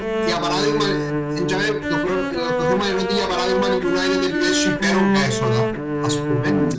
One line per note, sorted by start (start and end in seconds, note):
0.00 0.35 A3
0.35 1.82 D3
1.82 2.06 D4
2.09 2.34 C#4
2.34 2.81 B3
2.81 3.30 A#3
3.32 3.81 B3
3.82 4.30 C#4
4.30 4.79 D4
4.80 5.25 G3
5.25 5.74 A3
5.76 6.74 D3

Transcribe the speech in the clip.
για παράδειγμα, το, το θέμα είναι ότι για παράδειγμα η United επειδή έχει υπέρογκα έσοδα, ας πούμε,